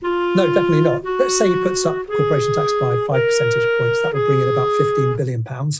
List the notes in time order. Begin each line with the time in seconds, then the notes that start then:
0.01 F4
1.02 F#4
2.07 G#4
3.10 A#4
4.13 G#4